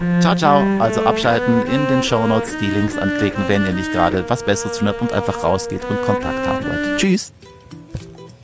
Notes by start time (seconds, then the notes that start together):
0.00 F3
0.41 G3
0.82 A3
1.26 B3
1.67 C4
2.06 A#3
2.49 D#4
2.91 D4
3.33 C4
3.53 D4
3.72 D#4
4.14 A#3
5.80 B3
6.21 C4
6.62 D4